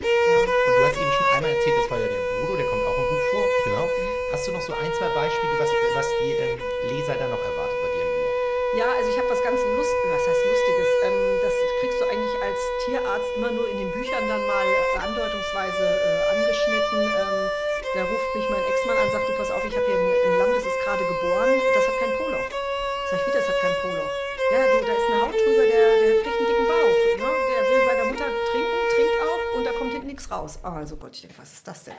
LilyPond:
\new Staff \with { instrumentName = "violin" } { \time 4/4 \tempo 4 = 64 ais'8 b'8 cis''8 ais'8 b'2~ | b'4 ais'2 b'4~ | b'1~ | b'2. c''4 |
d''2. c''4~ | c''4 b'4 c''2 | cis''2 c''8 ais'8 a'4 | ais'4 c''4 ais'2 | }